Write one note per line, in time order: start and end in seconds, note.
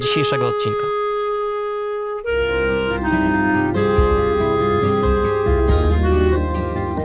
0.00 2.24 G#4
2.24 2.99 A#4
3.01 3.73 D#4
3.73 5.98 G#4
6.00 6.38 F#4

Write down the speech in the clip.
dzisiejszego odcinka.